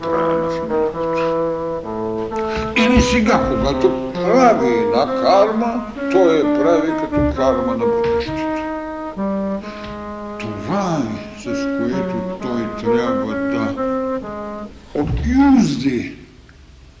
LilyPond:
\new Staff \with { instrumentName = "bassoon" } { \time 4/4 \tempo 4 = 131 e4. dis8 e2 | a,4 a4 b4 c'4 | c4 f4 ais4 c'4 | gis4 cis'4 d'4 dis'8 d'8 |
c'4 ais4 dis'2 | g4 gis2.~ | gis4 cis'4 fis4 gis4 | ais8 c'8 cis'4 c'4 gis4 | }